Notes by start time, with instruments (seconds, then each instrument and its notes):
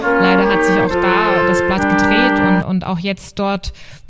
0.00 bassoon A#3, clarinet C#4, oboe F4, flute C#5
0.43 clarinet D#4, oboe G4
0.87 bassoon F3, clarinet F4, oboe A4, flute C5
1.74 bassoon G3, clarinet D4, oboe G4, flute A#4